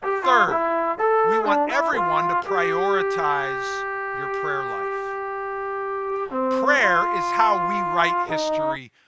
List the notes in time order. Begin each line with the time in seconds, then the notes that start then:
0.03 G4
0.23 F4
0.50 E4
0.98 A4
1.45 D4
1.69 E4
1.96 F4
2.45 G4
6.30 C4
6.82 F4
8.28 D#4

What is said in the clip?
Third, we want everyone to prioritize your prayer life. Prayer is how we write history